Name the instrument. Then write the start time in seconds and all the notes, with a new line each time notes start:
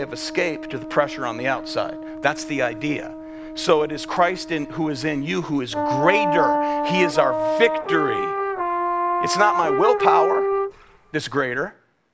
trombone
0.00 D#4
5.71 D4
7.13 D#4
7.86 G4
8.57 F4
9.66 G4
9.82 G#4
9.98 G4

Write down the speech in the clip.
of escape to the pressure on the outside. That's the idea. So it is Christ in, who is in you who is greater. He is our victory. It's not my willpower that's greater.